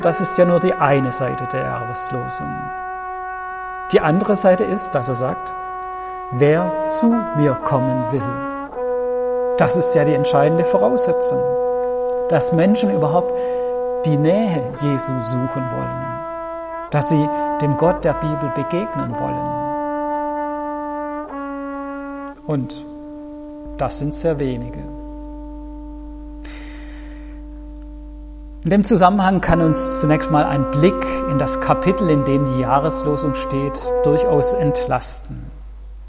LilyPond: \new Staff \with { instrumentName = "trombone" } { \time 4/4 \tempo 4 = 55 fis'1~ | fis'2 dis'8 e'8 dis'8 cis'8 | b1~ | b4. e'2 d'8~ |
d'8 e'4 d'2 cis'8~ | cis'8 d'2.~ d'8~ | d'2. c'4~ | c'2. b4 | }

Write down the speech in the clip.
das ist ja nur die eine Seite der Jahreslosung. Die andere Seite ist, dass er sagt, wer zu mir kommen will. Das ist ja die entscheidende Voraussetzung, dass Menschen überhaupt die Nähe Jesu suchen wollen, dass sie dem Gott der Bibel begegnen wollen. Und das sind sehr wenige. In dem Zusammenhang kann uns zunächst mal ein Blick in das Kapitel, in dem die Jahreslosung steht, durchaus entlasten.